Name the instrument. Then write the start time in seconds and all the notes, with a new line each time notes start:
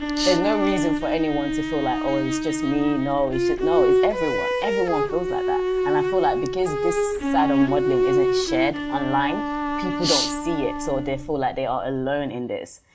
viola
0.00 D4
1.00 D#4
3.32 F4
3.58 F#4
4.11 B4
4.62 A#4
4.87 G#4
5.09 F#4
6.65 G#4
7.21 C#4
7.68 F#4
8.47 E4
8.72 D4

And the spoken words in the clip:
there's no reason for anyone to feel like, oh, it's just me. No, it's just no, it's everyone. Everyone feels like that. And I feel like because this side of modeling isn't shared online, people don't see it. So they feel like they are alone in this.